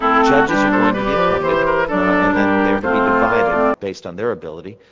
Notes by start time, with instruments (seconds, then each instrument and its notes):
0.00 bassoon A3, clarinet C4, oboe E4, flute A4
0.25 oboe F#4
0.46 bassoon G3, clarinet D4, oboe G4, flute B4
0.71 oboe A4, flute C5
0.93 clarinet G4, oboe B4, flute D5
1.15 bassoon F3
1.41 bassoon E3, flute C5, oboe C5
1.65 oboe A#4
1.87 bassoon F#3, clarinet D4, oboe A4, flute D5
2.32 bassoon G3, oboe G4, flute A#4
2.82 bassoon A3, clarinet C4, oboe F4, flute C5
3.28 bassoon A#3, clarinet A#3, flute D5
3.50 bassoon A3, clarinet C4